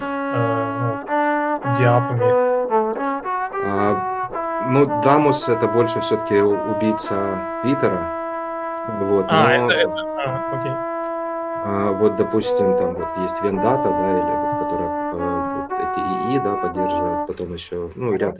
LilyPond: \new Staff \with { instrumentName = "trombone" } { \time 4/4 \tempo 4 = 111 cis'2 d'4 cis'4 | b4 a8 cis'8 fis'8 g'8 fis'4 | e'4 d'4 e'2 | dis'4 e'2.~ |
e'2 dis'4 e'4~ | e'2. b4 | e'4 d'2. | cis'4 fis'2 d'4 | }